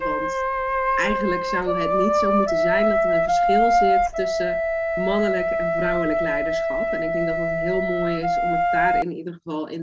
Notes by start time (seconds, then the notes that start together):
0.00 C5
1.65 D5
2.47 E5
3.27 F5
4.12 E5
8.21 F5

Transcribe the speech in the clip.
want eigenlijk zou het niet zo moeten zijn dat er een verschil zit tussen mannelijk en vrouwelijk leiderschap. En ik denk dat dat heel mooi is om het daar in ieder geval in